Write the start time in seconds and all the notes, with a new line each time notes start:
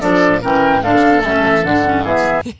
0.00 F3 D4 A4 D5
0.41 E3 C#4 A#4 G5
0.82 D3 D4 A4 F5
1.23 A3 C#4 E5
1.62 D3 D4 F#5
1.84 C#4
2.02 E3 B3 G#4 E5